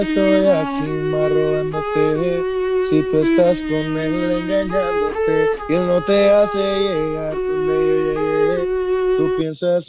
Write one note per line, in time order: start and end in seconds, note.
0.01 0.43 D#4
0.43 0.86 C#4
0.86 1.71 F#4
1.72 2.14 G#4
2.14 3.21 F#4
3.21 3.42 E4
3.44 4.69 D#4
4.69 5.12 G#4
5.14 5.57 A4
5.57 7.29 G#4
7.31 8.15 F#4
8.15 8.56 G#4
8.56 9.41 F#4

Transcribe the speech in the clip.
estoy aquí más robándote. Si tú estás con él engañándote y él no te hace llegar donde yo llegué, tú piensas